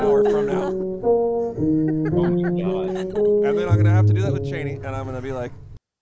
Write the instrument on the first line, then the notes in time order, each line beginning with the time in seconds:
tuba
0.00 G#3
0.49 F#3
1.03 A#3
1.57 D#3
2.11 F3
2.64 F#3
3.13 G#3
3.69 G#2
4.24 C#3